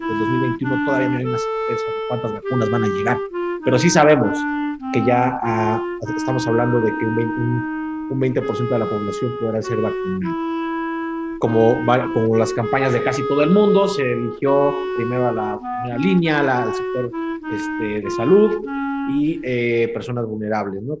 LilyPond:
\new Staff \with { instrumentName = "clarinet" } { \time 4/4 \tempo 4 = 100 e'4 d'4 a'2 | g'4. f'8 dis'4 d'4 | c'4 f'4 dis'2~ | dis'2 gis'2 |
fis'4 e'2 dis'4 | e'8 fis'8 gis'2. | fis'2 b8 cis'8 dis'16 e'16 fis'8~ | fis'8 e'8 dis'4 f'4 cis'4 | }